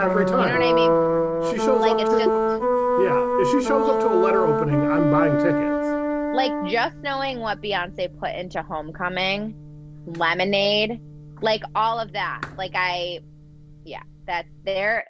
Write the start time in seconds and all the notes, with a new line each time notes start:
0.00 F#3
0.50 E3
1.56 A3
2.59 B3
3.63 A3
4.68 D4
6.73 D3